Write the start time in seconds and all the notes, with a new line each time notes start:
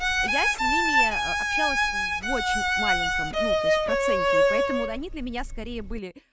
0.00 F#5
0.28 G#5
0.58 A5
1.11 G#5
2.22 F#5
3.33 D#5
3.88 C#5